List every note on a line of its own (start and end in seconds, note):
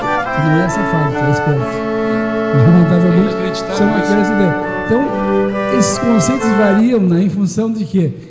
0.00 0.25 B3
0.00 0.22 D4
0.00 0.23 D5
0.00 0.16 G5
0.16 0.25 F5
0.25 0.69 C4
0.25 1.12 E4
0.25 0.46 C5
0.25 0.67 G5
0.46 0.68 A#4
0.67 1.10 C#4
0.67 5.07 A4
0.67 1.11 A5
1.10 1.54 D4
1.10 1.56 F#5
1.54 3.75 A3
1.54 3.73 C#4
1.54 3.77 E5
3.75 4.62 D4
3.75 5.50 D4
3.75 4.63 F#5
4.63 5.04 F#3
4.63 5.06 A5
5.04 5.92 G3
5.04 5.49 G4
5.04 5.52 B4
5.49 6.38 G4
5.49 5.92 B4
5.49 5.94 D5
5.92 6.37 C4
5.92 6.80 C5
5.92 6.37 E5
6.37 6.80 A3
6.37 6.80 A4
6.37 6.80 F#5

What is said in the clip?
tu não é safado, tu é esperto. É. Lamentavelmente, é são aquelas ideias. Então, esses conceitos variam né, em função de quê?